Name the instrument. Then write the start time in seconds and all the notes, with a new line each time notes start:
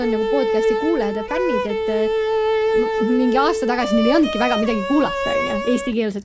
violin
0.01 A4
1.28 B4
1.68 A4
3.79 D5
4.23 D#5
4.65 C#5